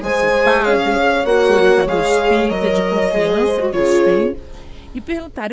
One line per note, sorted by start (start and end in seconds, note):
0.00 0.63 G#3
0.00 1.24 G#4
0.00 0.63 C5
0.00 0.64 G#5
0.63 1.24 C#4
0.63 3.41 C#5
0.63 1.25 F5
1.24 1.85 A#3
1.24 1.87 F#4
1.24 1.87 F#5
1.85 2.47 G#3
1.85 2.49 G#4
1.85 2.49 F5
2.49 3.11 F#3
2.49 3.11 A#4
2.49 3.72 D#5
3.11 3.71 G#3
3.11 3.57 G#4
3.45 3.75 C5
3.58 3.72 F#4
3.71 4.33 C#3
3.71 4.34 F4
3.71 4.36 G#4
3.71 4.34 C#5